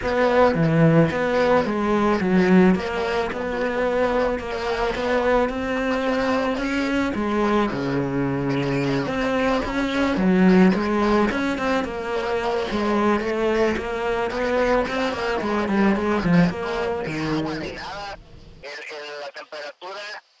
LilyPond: \new Staff \with { instrumentName = "cello" } { \time 4/4 \tempo 4 = 109 b4 e4 b4 gis4 | fis4 ais4 b2 | ais4 b4 c'2 | cis'4 gis4 cis2~ |
cis8 c'4 cis'4 fis4 gis8~ | gis8 cis'8 c'8 ais4. gis4 | a4 ais4 b4 c'8 ais8 | gis8 g8 gis8 f8 ais4 dis4 | }